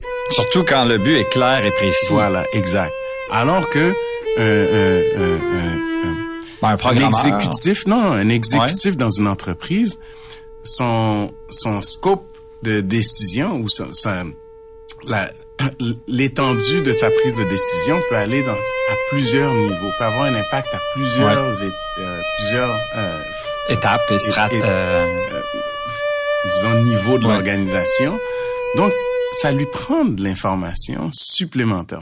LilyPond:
\new Staff \with { instrumentName = "violin" } { \time 4/4 \tempo 4 = 64 b'4 c''2~ c''8 ais'8~ | ais'8 a'4 g'16 f'16 e'4 a'4~ | a'1~ | a'1~ |
a'4. g'8 a'8 b'4 c''8~ | c''8 ais'8 dis''4 d''4 dis''4~ | dis''4 d''4 c''4 d''4~ | d''4. c''8 b'2 | }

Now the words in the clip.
Surtout quand le but est clair et précis. Voilà, exact. Alors que un, un, un, un, ben, exécutif, non, un exécutif dans une entreprise, son, son scope de décision ou son la, l'étendue de sa prise de décision peut aller dans, à plusieurs niveaux, peut avoir un impact à plusieurs euh, plusieurs euh, étapes et strates, euh, disons niveaux de l'organisation. Donc ça lui prend de l'information supplémentaire.